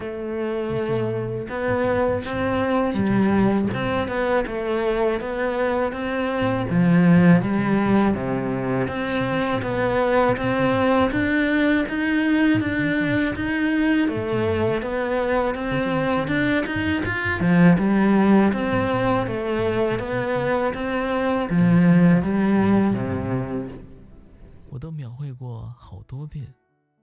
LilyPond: \new Staff \with { instrumentName = "cello" } { \time 4/4 \tempo 4 = 81 a2 b4 c'4 | g4 c'8 b8 a4 b4 | c'4 f4 g4 c4 | c'4 b4 c'4 d'4 |
dis'4 d'4 dis'4 a4 | b4 c'4 d'8 dis'8 f'8 f8 | g4 c'4 a4 b4 | c'4 f4 g4 c4 | }